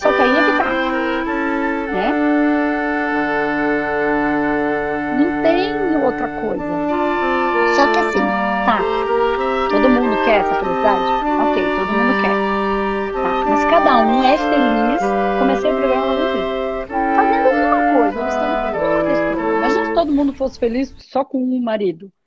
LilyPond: <<
  \new Staff \with { instrumentName = "flute" } { \time 4/4 \tempo 4 = 96 g''2 a''4 fis''4~ | fis''1~ | fis''2~ fis''8 a''4.~ | a''4 ais''2. |
a''8 g''8 a''4. ais''4.~ | ais''4 a''4 g''4 f''4~ | f''4 e''2 g''4 | f''4 e''4 d''4 cis''4 | }
  \new Staff \with { instrumentName = "oboe" } { \time 4/4 d''4 c''8 ais'8 a'2~ | a'1~ | a'2. d''4~ | d''2 c''8 ais'8 e''8 d''8 |
c''8 ais'8 dis''4 d''2~ | d''4 dis''8 d''4 c''4. | b'4 c''2 a'4~ | a'4 b'4 a'8 gis'8 a'4 | }
  \new Staff \with { instrumentName = "clarinet" } { \time 4/4 g'8 d'8 e'2 d'4~ | d'1~ | d'2. f'4~ | f'4 ais4 g'2~ |
g'2 fis'4 g'4~ | g'2. a'4 | g'2. e'4 | d'4 b4 e'2 | }
  \new Staff \with { instrumentName = "bassoon" } { \time 4/4 b4 c'4 cis'4 d'4~ | d'4 d2.~ | d2~ d8 d'4 c'8 | ais8 a8 g4 a8 ais8 c'8 d'8 |
dis'4 c'4 d'4 g4~ | g4 c'8 d'8 dis'4 d'4 | g4 c'2 cis'4 | d'4 gis4 e4 a4 | }
>>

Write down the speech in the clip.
Só que aí é que tá. Né? Não tem outra coisa. Só que assim, tá. Todo mundo quer essa felicidade? Ok, todo mundo quer. Tá. Mas cada um é feliz. Comecei o programa falando isso. Fazendo uma coisa, ou estando com uma pessoa. Imagina se todo mundo fosse feliz só com um marido.